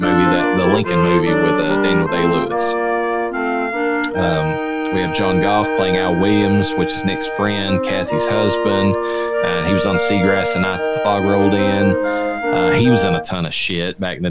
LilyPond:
<<
  \new Staff \with { instrumentName = "trumpet" } { \time 4/4 \tempo 4 = 145 a'4 d''4 c''4 d''4 | ais'4 c''4 d''2 | f''2 g''2~ | g''1~ |
g''2. gis''8 ais''8~ | ais''4. d''2~ d''8 | f''2 g''2~ | g''4 f''2 g''4 | }
  \new Staff \with { instrumentName = "horn" } { \time 4/4 f'4. g'8 a'2 | g'4 f'2.~ | f'4 ais'2.~ | ais'1~ |
ais'2~ ais'8 c''4 d''8~ | d''1~ | d''2 dis''4 ais'4 | c''2 ais'2 | }
  \new Staff \with { instrumentName = "clarinet" } { \time 4/4 d'4. e'8 f'4 d'4~ | d'4 c'4 ais2 | c'4 d'4 dis'2~ | dis'1~ |
dis'2.~ dis'8 f'8~ | f'2~ f'8 ais'4.~ | ais'2. dis'4~ | dis'2 d'4 ais4 | }
  \new Staff \with { instrumentName = "bassoon" } { \time 4/4 d'8 c'8 ais4 f4 fis4 | g4 a4 ais2 | a4 ais4 dis'2 | dis1~ |
dis4. dis'4 c'4 ais8~ | ais1~ | ais2 dis4 dis'8 d'8 | c'8 ais8 gis4 ais4 dis4 | }
>>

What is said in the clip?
movie that the Lincoln movie with uh, Daniel Day Lewis. Um, we have John Goff playing Al Williams, which is Nick's friend, Kathy's husband, and he was on Seagrass the night that the fog rolled in. Uh, he was in a ton of shit back in the